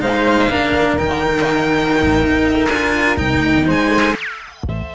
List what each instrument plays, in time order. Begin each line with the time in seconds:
0.00 cello G#3 D#4, flute C5, violin F5
0.49 cello A#3 D4, flute A#4
0.97 cello D#3 D#4, violin G5
2.21 cello D#4
2.68 cello D4 F4, violin G#5
3.16 cello D#4, violin G5
3.66 cello G#3, flute C5, violin G#5